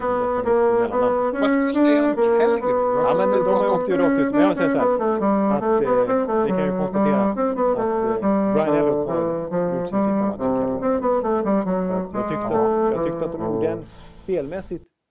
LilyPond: \new Staff \with { instrumentName = "bassoon" } { \time 4/4 \tempo 4 = 139 b4 ais4 b4 cis'4 | d'4 ais4 b2~ | b4 cis'4 d'8 cis'8 b8 a8 | g4 a8 b8 c'8 a8 fis4 |
g4 c'8 b8 a4 g4 | d4 e4 f4 g4 | c4 c'8 b8 a8 g8 fis4 | gis4 a4 e4 a,4 | }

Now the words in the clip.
nästan mitt mellannamn här. Vad ska du säga om Calgary? Varför Ja, men du de har om- åkt ju rakt ut. Men jag vill säga så här. Att eh, vi kan ju konstatera att eh, Brian Elliott har gjort sin sista match i Calgary i alla fall. För att jag tyckte, Ja. att, jag tyckte att de gjorde en spelmässigt